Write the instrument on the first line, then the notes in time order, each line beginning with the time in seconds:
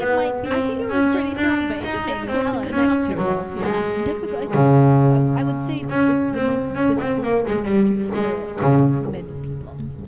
double bass
0.00 B3
0.45 C4
0.89 C#4
1.36 D4
1.84 D#4
2.27 C4
2.71 C#4
3.17 F#3
3.63 G#3
4.54 C#3
5.89 C#4
6.33 C4
6.75 C#4
7.00 C4
7.22 A#3
7.47 G#3
7.65 G3
8.14 G#3
8.61 C#3